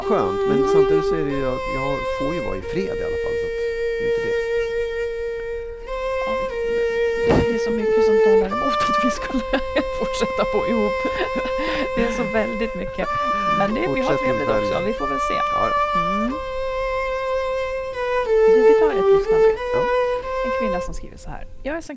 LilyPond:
\new Staff \with { instrumentName = "viola" } { \time 4/4 \tempo 4 = 92 g'2 c''2 | ais'1~ | ais'4 c''4 ais'2 | a'4 d''4 c''2~ |
c''1 | d''4 c''2 d''4~ | d''4 c''2~ c''8 b'8 | a'4 g'8 a'8 b'4 c''4 | }